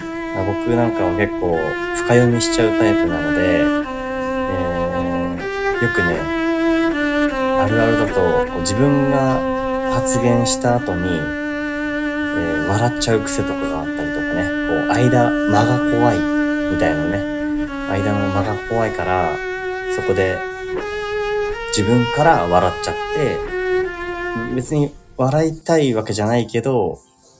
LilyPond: \new Staff \with { instrumentName = "cello" } { \time 4/4 \tempo 4 = 78 e'2 f'4 e'4 | d'4 c'2 g'8 f'8 | e'4 d'8 c'8 d'8 b8 c'4~ | c'2 d'2~ |
d'4 cis'4 d'2~ | d'2. cis'4 | fis'2. gis'4 | ais'4 gis'4. fis'8 f'4 | }